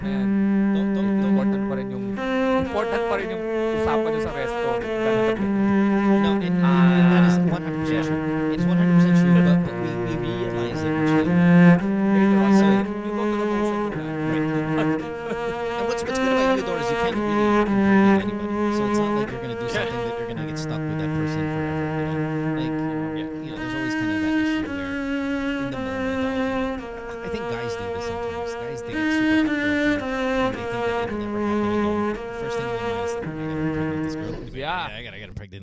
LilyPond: \new Staff \with { instrumentName = "cello" } { \time 4/4 \tempo 4 = 56 g2 c'8 ais8 a4 | ais8 a8 g4 f4 dis4 | f4 ais,4 dis8 f8 g4 | gis4 dis4 ais4 c'8 ais8 |
gis8 g8 gis4 ais4 dis4~ | dis2 dis'4 cis'4 | c'4 ais2 dis'8 d'8 | c'8 ais8 gis4 ais4 dis4 | }